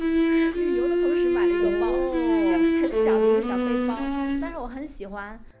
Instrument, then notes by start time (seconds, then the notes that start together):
viola
0.00 E4
0.54 F4
2.12 E4
2.92 A3
3.42 B3
3.96 C#4